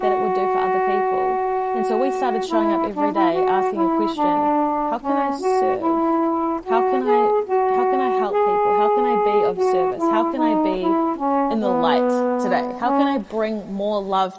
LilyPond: \new Staff \with { instrumentName = "saxophone" } { \time 4/4 \tempo 4 = 145 fis'1~ | fis'2 e'4 d'8 e'8 | fis'4 e'4 d'2 | cis'4 fis'4 e'2 |
fis'4 gis'4 fis'2 | gis'2. fis'4 | e'4 dis'4 e'4 cis'4 | b2. cis'4 | }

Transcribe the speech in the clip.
that it would do for other people. And so we started showing up every day asking a question, how can I serve? How can I, how can I help people? How can I be of service? How can I be in the light today? How can I bring more love